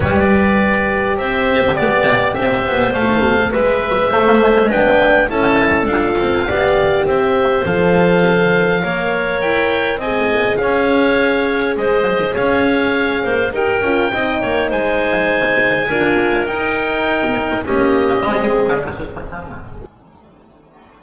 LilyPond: <<
  \new Staff \with { instrumentName = "oboe" } { \time 4/4 \tempo 4 = 102 d''2 e''4 d''4 | e''4 f''4 e''2 | g''4 a''4 f''2 | e''4 f''2. |
g''4 gis''4 f''2 | dis''4 f''2 g''4~ | g''4 gis''2. | g''2 dis''2 | }
  \new Staff \with { instrumentName = "clarinet" } { \time 4/4 b'2 c''4 d''4 | c''2 b'4 c''4 | b'4 a'2 d''4 | c''2. cis''4~ |
cis''4 dis''4 cis''2 | c''4 cis''4. c''8 ais'4 | dis''8 cis''8 c''2 ais'4~ | ais'2 g'4 gis'4 | }
  \new Staff \with { instrumentName = "horn" } { \time 4/4 g'1~ | g'4 a'4 b'4 a'4 | d'4 e'4 f'4 g'4~ | g'4 a'2 ais'4~ |
ais'4 gis'2.~ | gis'2. g'8 f'8 | dis'2. f'4 | dis'2 ais4 c'4 | }
  \new Staff \with { instrumentName = "double bass" } { \time 4/4 g2 c'4 b4 | c'8 b8 a4 gis4 a4 | b4 cis'4 d'8 c'8 b4 | c'4 f2 ais4 |
e'4 c'4 cis'2 | gis4 cis'4. ais8 dis'8 cis'8 | c'8 ais8 gis2 d'4 | dis'2 cis'4 gis4 | }
>>